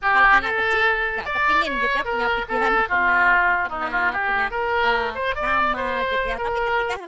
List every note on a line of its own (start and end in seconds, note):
0.02 0.41 G4
0.41 1.23 A4
1.25 1.65 D5
1.65 2.04 C#5
2.04 2.45 A#4
2.48 2.88 A4
2.88 3.69 F4
3.69 3.89 D#4
3.91 4.12 F4
4.12 4.50 G4
4.50 5.12 A#4
5.14 5.35 C5
5.35 5.76 D5
5.76 6.37 C5
6.37 6.97 A#4